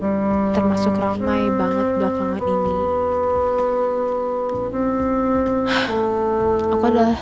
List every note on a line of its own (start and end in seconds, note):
0.00 1.18 G3
1.19 2.36 C4
2.38 4.71 B3
4.71 5.87 C4
5.87 7.04 A3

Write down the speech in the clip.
termasuk ramai banget belakangan ini. Aku adalah